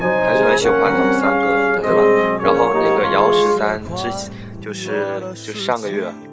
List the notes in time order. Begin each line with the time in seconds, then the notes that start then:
0.00 F#3 D#4 C5 G#5
0.33 G#3
0.60 A#3 C#4 A#4 F#5
0.93 C4
1.21 C#4 G#4 F5
1.81 G#3 C4 D#5
2.39 A#3 C#4 C#5
2.71 D#4 G4
3.02 G#3 F4 G#4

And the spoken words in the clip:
还是很喜欢他们三个的，对吧？然后那个姚十三之，就是就上个月